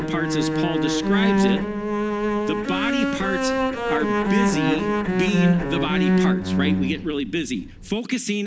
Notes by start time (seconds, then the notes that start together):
0.00 D#3
1.02 G3
1.60 G#3
2.64 C#4
3.22 C4
3.73 A#3
4.00 G#3
4.25 G3
4.52 D#3
4.78 G#3
5.06 F#3
5.32 F3
5.62 C#3
5.88 F#3
6.40 F#2